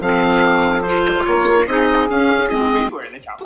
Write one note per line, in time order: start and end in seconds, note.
0.00 1.24 F3
0.00 0.84 C4
0.00 1.25 A4
0.00 0.82 F5
0.82 1.67 F4
0.82 1.23 C5
1.25 1.66 A#3
1.25 1.69 A#4
1.25 1.66 C#5
1.66 2.08 C4
1.66 2.09 D#4
1.66 2.89 G#4
1.66 2.08 D#5
2.10 2.51 C#4
2.10 2.49 C#4
2.10 2.49 F5
2.49 2.89 G#3
2.49 2.89 C4
2.49 2.89 D#5